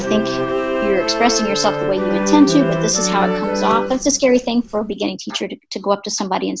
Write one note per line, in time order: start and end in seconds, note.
0.00 0.48 C3
0.00 1.49 E4
0.00 0.98 G4
0.00 1.95 C5
0.48 0.96 C4
0.96 1.45 A3
0.96 1.96 A4
1.48 1.97 D3
1.48 2.46 D4
1.96 2.46 G3
1.96 2.94 G4
1.96 2.44 B4
2.46 2.92 E3
2.46 2.95 E4
2.46 2.93 C5
2.92 3.41 F#3
2.92 3.93 D4
2.92 3.65 A4
2.92 3.41 D5
3.42 3.91 G3
3.42 3.93 B4
3.65 3.90 G4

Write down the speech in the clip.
think you're expressing yourself the way you intend to, but this is how it comes off. That's a scary thing for a beginning teacher to, to go up to somebody and